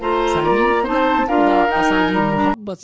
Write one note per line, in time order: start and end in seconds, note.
0.00 0.43 A3
0.00 0.84 F4
0.00 0.43 C5
0.00 0.85 A#5
0.43 0.87 A#3
0.43 0.83 D5
0.83 1.28 C4
0.83 1.26 D#4
0.83 1.26 C5
0.83 1.27 A5
1.27 1.68 D4
1.27 1.68 F4
1.27 2.54 A#4
1.27 1.70 F5
1.68 2.10 D#4
1.68 2.32 D#4
1.68 1.90 G5
1.90 2.11 G#5
2.13 2.54 G3
2.13 2.54 A#5
2.33 2.54 D4